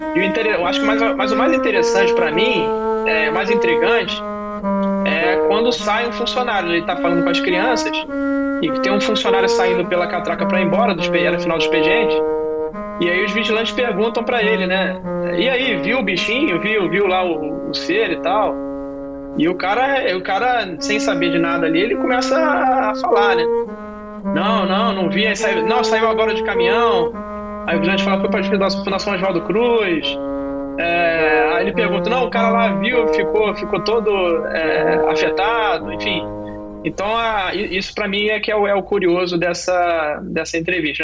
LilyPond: \new Staff \with { instrumentName = "bassoon" } { \time 4/4 \tempo 4 = 52 dis'8 cis'8 c'8 ais8 a4 ais8 gis8 | g8 dis8 gis4 cis'8 dis'8 cis'8 c'8 | ais8 gis8 g8 f8 dis4 gis4~ | gis8 fis8 f8 cis8 gis4 cis4~ |
cis2 cis'4 c'4 | ais8 gis8 g4 a4 ais8 gis8 | g4 gis4 cis4 dis8 f8 | g8 dis8 gis4 dis4 gis,4 | }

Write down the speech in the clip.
E o inter... eu acho que mais, mais o mais interessante para mim, é, o mais intrigante, é quando sai um funcionário, ele tá falando com as crianças, e tem um funcionário saindo pela catraca para ir embora, do, era final do expediente, e aí os vigilantes perguntam para ele, né? E aí, viu o bichinho? Viu, viu lá o, o ser e tal? E o cara, o cara, sem saber de nada ali, ele começa a falar, né? Não, não, não vi. Saiu, não, saiu agora de caminhão. Aí o vigilante fala, foi para a Fundação Oswaldo Cruz. É, aí ele pergunta, não, o cara lá viu, ficou, ficou todo é, afetado, enfim. Então, a, isso para mim é que é o, é o curioso dessa, dessa entrevista.